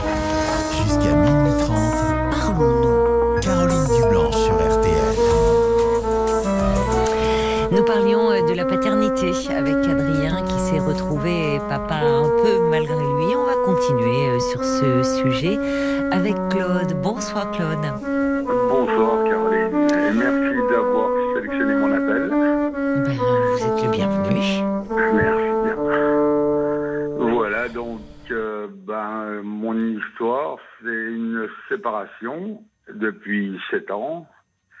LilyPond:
\new Staff \with { instrumentName = "bassoon" } { \time 4/4 \tempo 4 = 70 dis'4 d'4 dis'4 ais4 | c'8 ais8 a4 ais4 a8 g8 | a4 ais4 c'4 cis'4 | fis4 gis4 ais4 b4~ |
b4 c'4 cis'4 fis4 | gis4 cis'8 b8 a4 d'8 cis'8 | b4 cis'4 d'8 cis'8 b8 a8 | g4 a4 d2 | }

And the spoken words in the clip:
Jusqu'à minuit 30, Parlons-nous. Caroline Dublanche sur RTL. Nous parlions euh, de la paternité avec Adrien qui s'est retrouvé papa un peu malgré lui. On va continuer euh, sur ce sujet avec Claude. Bonsoir Claude. Bonsoir Caroline et merci d'avoir sélectionné mon appel. Ben, vous êtes le bienvenu. Merci bien. Voilà donc euh, ben mon histoire c'est une séparation depuis sept ans